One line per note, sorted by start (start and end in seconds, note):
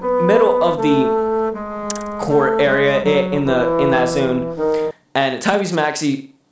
0.00 0.76 B3
0.76 1.52 A3
1.53 2.28 G#3
2.28 2.65 A3
2.65 3.03 G#3
3.03 3.41 F#3
3.44 4.56 E3
4.56 4.91 D#3